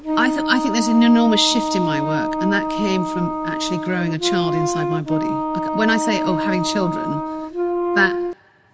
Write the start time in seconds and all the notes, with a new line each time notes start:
0.00 D#4
4.16 F4
5.02 D#4
7.50 F4